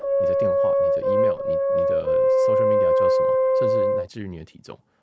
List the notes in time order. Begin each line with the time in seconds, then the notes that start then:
0.00 C#5
1.01 C5
1.36 C#5
2.03 C5